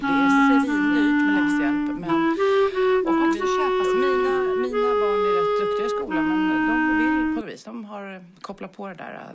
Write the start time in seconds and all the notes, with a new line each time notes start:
0.01 C#4
0.65 D4
2.05 E4
2.36 G4
2.72 F#4
3.02 E4
3.37 F#4
4.69 G#4
6.07 D#4